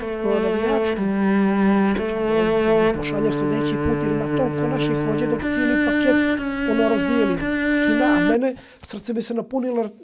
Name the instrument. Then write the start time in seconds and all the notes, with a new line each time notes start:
cello
0.00 A3
0.97 G3
1.98 A3
2.94 D3
5.41 D4
6.38 C#4
7.40 D4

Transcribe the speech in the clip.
o, navijačku, Znači, to on to mi pošaljaš sljedeći put, jer ima toliko naših hođe da cijeli paket ono razdijelimo. Znači, da, a mene, srce mi se napunilo,